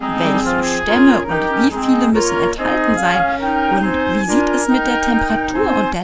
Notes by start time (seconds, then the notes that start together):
0.00 G#3 C4 D#4 G#4
0.22 G3
0.43 F3 F4
0.62 G#4
0.86 C#3 F4 A#4
1.26 D#3 D#4 G4
1.49 C#4
1.70 G#3 C4 D#4 G#4
2.12 A#3 F4 A#4 C#5
2.56 C4 D#4 G#4 D#5
2.96 C#4 F5
3.38 D#4 A#4 G5
3.81 C4 C5 G#5
4.26 D4 F4 A#4
4.65 D#4 G5
5.52 C4 C5 G#5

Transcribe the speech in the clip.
welche Stämme und wie viele müssen enthalten sein und wie sieht es mit der Temperatur und der